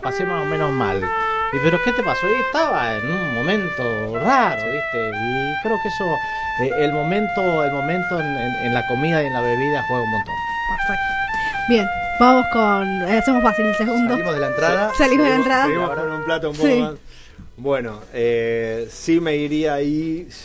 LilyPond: \new Staff \with { instrumentName = "trumpet" } { \time 4/4 \tempo 4 = 117 g'2 a'4 b'4 | c''4 d''2. | e''2 g''4 a''4~ | a''4 f''2. |
g''2 a''2 | ais''4 g''4 a''8 g''8 f''4~ | f''4 g''8 f''8 dis''4 f''8 dis''8 | d''4 c''2 ais'4 | }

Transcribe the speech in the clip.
pasé más o menos mal. Y pero ¿qué te pasó? Y estaba en un momento raro, ¿viste? Y creo que eso, eh, el momento, el momento en, en- en la comida y en la bebida juega un montón. Perfecto. Bien, vamos con. eh, Hacemos fácil el segundo. Salimos de la entrada. Salimos de la entrada. Seguimos Ahora- con un plato un poco Sí. más. Bueno, eh, sí me iría ahí